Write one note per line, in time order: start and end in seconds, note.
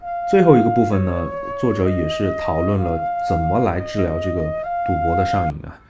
0.00 0.91 F5
0.91 1.83 C#5
1.83 2.75 D#5
2.77 3.69 F5
3.71 4.63 D#5
4.63 5.50 F5